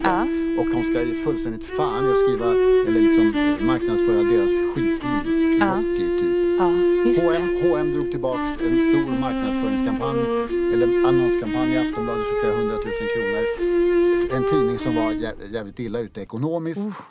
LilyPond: \new Staff \with { instrumentName = "viola" } { \time 4/4 \tempo 4 = 126 e'2.~ e'8 fis'8 | g'4 fis'4 e'4 d'8 e'8 | f'2 e'8 d'8 e'4 | f'1~ |
f'4. d'8 e'4 c'4~ | c'4 ais4 f'2 | dis'4 gis'2 ais'4~ | ais'8 f'4. g'4 dis'4 | }